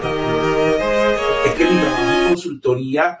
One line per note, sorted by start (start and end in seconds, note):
0.00 0.80 D#3
0.00 0.78 G4
0.00 0.79 A#4
0.00 1.57 D#5
0.79 1.15 G#3
0.79 1.55 G#4
0.79 1.16 C5
1.15 1.54 A#3
1.15 1.55 C#5
1.55 1.94 C4
1.55 1.94 D#4
1.55 2.35 D#5
1.55 2.35 G#5
1.94 2.33 C#4
1.94 2.35 F4